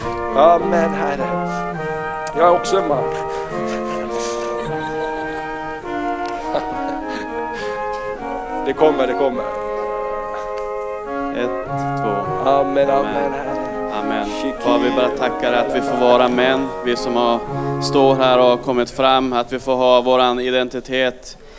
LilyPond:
<<
  \new Staff \with { instrumentName = "flute" } { \time 4/4 \tempo 4 = 103 d''4 dis''4 f''4 g''4 | f''4 dis''2 d''4 | g''2 f''4 fis''4 | gis''2 fis''4 f''4 |
dis''2. f''8 dis''8 | f''4 fis''4 gis''4 dis''4 | f''8 dis''8 gis''4 fis''4 f''4 | dis''2 cis''2 | }
  \new Staff \with { instrumentName = "saxophone" } { \time 4/4 ais'2 c''8 d''8 dis''4 | d''4 ais'4 c''4 ais'4~ | ais'1 | gis'8 ais'8 c''4 ais'4 gis'8 ais'8 |
c''2. cis''8 c''8 | cis''2 c''8 ais'8 gis'4~ | gis'4 cis''8 c''8 cis''8 dis''8 gis'4 | ais'4 gis'2. | }
  \new Staff \with { instrumentName = "saxophone" } { \time 4/4 f'4 g'4 gis'4 ais'4~ | ais'8 gis'8 g'4 f'2 | dis'2 f'4 dis'4~ | dis'4 gis'4 cis'8 dis'8 f'8 fis'8 |
gis'2.~ gis'8 fis'8 | gis'4 fis'4 gis'4 dis'8 c'8 | cis'8 dis'8 f'4 dis'4 cis'4~ | cis'4 c'4 f'2 | }
  \new Staff \with { instrumentName = "double bass" } { \time 4/4 ais8 a8 g4 f4 dis4 | ais4 dis4 a4 ais4 | dis4 dis'4 d'4 dis'8 cis'8 | c'8 ais8 gis4 ais8 c'8 cis'4 |
gis2. cis'4 | cis4 dis4 gis8 ais8 c'8 gis8 | cis'8 c'8 ais8 gis8 ais8 c'8 cis'4 | fis4 gis4 cis2 | }
>>